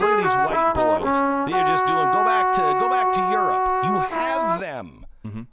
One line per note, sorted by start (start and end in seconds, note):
0.00 0.23 G#4
0.23 0.48 F#4
0.51 0.75 E4
0.75 1.00 D#4
1.02 1.51 C#4
1.51 4.11 F#4
4.11 4.60 E4